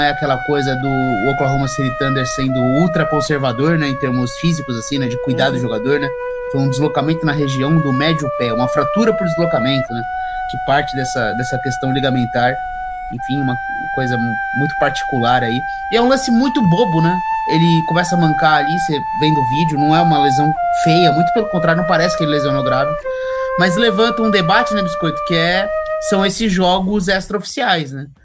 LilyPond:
\new Staff \with { instrumentName = "flute" } { \time 4/4 \tempo 4 = 73 fis''4 f''4 dis''4 e''8 dis''8 | cis''2 b'2~ | b'4 cis''4 d''4 e''4 | fis''1 |
g''1 | a''2 g''4 a''4 | g''4 f''4 dis''4 d''4 | c''4 d''2 dis''4 | }